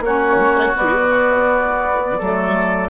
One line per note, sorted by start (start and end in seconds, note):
0.00 0.72 A#3
0.00 0.73 C#4
0.00 2.18 F#4
0.00 0.76 C#5
0.73 2.18 B3
0.73 2.21 B3
0.73 2.88 D5
2.18 2.88 F#3
2.18 2.88 A3
2.18 2.88 A4